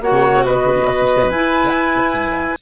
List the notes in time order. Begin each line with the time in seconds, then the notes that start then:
0.00 A#3 F#4 C#5 F#5
0.44 B3 B4 D#5
1.29 E4 G#5